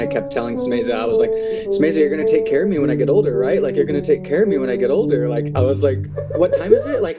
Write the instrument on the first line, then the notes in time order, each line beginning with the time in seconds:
tuba
0.00 C#4
0.53 B3
1.09 A3
1.65 G3
2.19 A3
2.77 D3
3.32 G3
3.89 F#3
4.44 G3
4.98 D3
5.54 G2